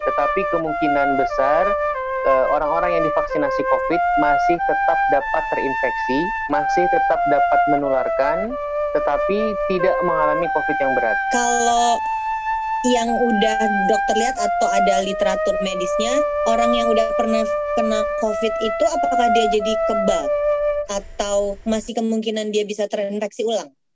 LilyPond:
\new Staff \with { instrumentName = "flute" } { \time 4/4 \tempo 4 = 92 d''4 f''4 d''4 c''4 | d''4 c''4 f''4 g''4 | a''2 g''4 f''4 | e''4 d''2 c''4 |
g''2 a''2 | g''2 f''4 dis''4 | d''1 | e''4 f''4 e''4 d''4 | }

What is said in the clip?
Tetapi kemungkinan besar eh, orang-orang yang divaksinasi COVID masih tetap dapat terinfeksi, masih tetap dapat menularkan, tetapi tidak mengalami COVID yang berat. Kalau yang udah dokter lihat atau ada literatur medisnya, orang yang udah pernah kena COVID itu apakah dia jadi kebal atau masih kemungkinan dia bisa terinfeksi ulang?